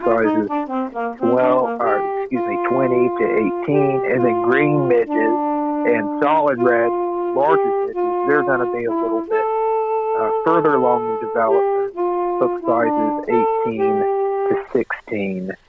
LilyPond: \new Staff \with { instrumentName = "saxophone" } { \time 4/4 \tempo 4 = 131 f'8 dis'8 d'8 c'8 ais8 c'8 d'8 ais8 | g'4 f'2. | g'4 f'2 d'4~ | d'2~ d'16 f'4.~ f'16~ |
f'16 g'4 f'2 e'8.~ | e'16 a'2.~ a'8.~ | a'4 g'4 f'4. e'8 | d'4 a'4 g'2 | }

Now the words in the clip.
sizes 12, or excuse me, 20 to 18, and then green midges and solid red, larger midges, they're going to be a little bit uh, further along in development hook sizes 18 to 16.